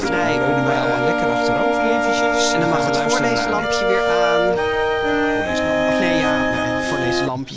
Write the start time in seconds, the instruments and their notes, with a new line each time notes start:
0.00 double bass A#3, horn D4, violin A#4, clarinet F5
3.61 violin D5
3.67 horn A#4
4.55 double bass D#4, violin D#5, clarinet G5
5.02 double bass D4
5.44 double bass C4, horn D#4, clarinet G#5
6.86 horn F4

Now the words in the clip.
Ja, vrij Dan leunen om... wij allemaal lekker achterover eventjes. en dan mag gaan we het voorleeslampje weer aan. Voorleeslampje. Of nee, ja, nee, voorleeslampje.